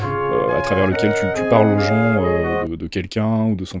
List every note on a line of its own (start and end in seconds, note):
0.00 0.89 C#3
0.00 0.91 F4
0.00 0.45 G#4
0.00 0.44 C#5
0.46 0.89 C#5
0.46 0.91 G#5
0.89 1.33 C#4
0.89 1.35 A#4
0.89 2.00 D#5
0.89 1.35 F#5
1.35 1.80 C4
1.35 2.42 G#4
1.35 1.54 G#5
1.54 1.76 F#5
1.77 2.22 C#4
1.77 2.21 F5
2.01 2.46 C#5
2.22 2.67 G#3
2.22 2.67 D#5
2.42 2.65 F#4
2.42 2.67 C5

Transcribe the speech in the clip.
à travers lequel tu, tu parles aux gens euh, de, de quelqu'un ou de son